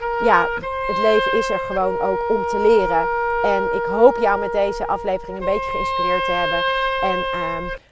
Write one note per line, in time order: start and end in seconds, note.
0.00 0.60 A#4
0.62 1.81 C5
1.81 5.40 A#4
5.40 7.78 C5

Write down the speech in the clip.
ja, het leven is er gewoon ook om te leren. En ik hoop jou met deze aflevering een beetje geïnspireerd te hebben. En um,